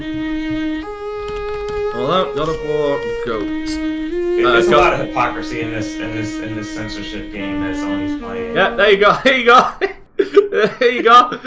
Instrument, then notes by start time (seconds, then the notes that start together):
viola
0.00 D#4
0.82 G#4
2.47 A#4
3.30 D#4
4.10 F4
4.94 D#4
7.38 D4
8.20 A#3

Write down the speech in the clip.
up. Hold up, God of War goat. It- Uh, There's go- a lot of hypocrisy in this in this in this censorship game that Sony's playing. Yeah, there you go. There you go. there you go.